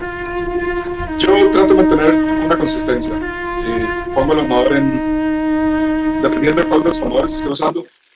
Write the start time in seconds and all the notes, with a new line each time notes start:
0.00 F4
1.07 D#4
3.20 F4
4.27 D#4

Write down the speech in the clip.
Yo trato de mantener una consistencia. Eh, pongo el ahumador en dependiendo de cuál de los ahumadores esté usando,